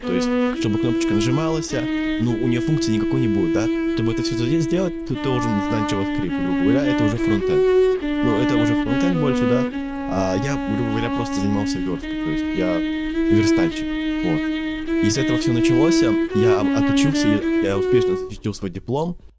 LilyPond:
\new Staff \with { instrumentName = "viola" } { \time 4/4 \tempo 4 = 105 b4 e'2 dis'4 | e'1~ | e'4 d'2 cis'4 | d'8 e'8 fis'4 d'4. cis'8 |
b4 cis'2.~ | cis'4 dis'2 e'4 | dis'2 e'8 dis'8 e'4~ | e'8 fis'8 cis'4 d'8 e'8 fis'4 | }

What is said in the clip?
То есть, чтобы кнопочка нажималась, ну, у нее функции никакой не будет, да? Чтобы это все сделать, ты должен знать JavaScript, грубо говоря, это уже фронтенд. Ну, это уже фронтенд больше, да? А я, грубо говоря, просто занимался версткой, то есть я верстальщик, вот. И с этого все началось, я отучился, я, я успешно защитил свой диплом,